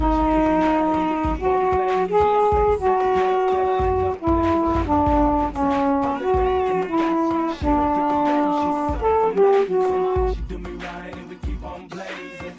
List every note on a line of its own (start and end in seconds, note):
0.00 1.37 D#4
1.38 2.07 F#4
2.08 2.77 G#4
2.77 4.15 F#4
4.18 4.84 E4
4.84 5.51 D4
5.51 6.19 C#4
6.19 6.86 F#4
6.86 7.55 E4
7.59 8.97 D4
8.99 9.32 A4
9.32 9.65 G4
9.65 10.34 F#4